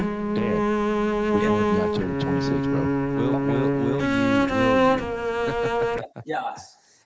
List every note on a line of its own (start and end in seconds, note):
0.00 2.00 G#3
2.02 4.00 C#3
4.00 4.49 C#4
4.49 4.98 C4
4.98 5.98 A#3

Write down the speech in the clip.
Dad, we're Yeah. doing the October twenty sixth, bro. Will Okay. will will you will you? Yes.